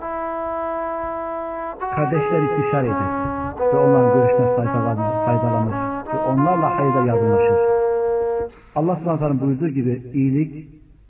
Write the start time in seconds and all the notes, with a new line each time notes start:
0.00 E4
1.80 F#4
2.13 G#4
2.85 C#4
3.58 B3
4.62 C#4
4.96 D#4
5.69 C#4
6.05 D#4
6.37 F4
7.08 A#3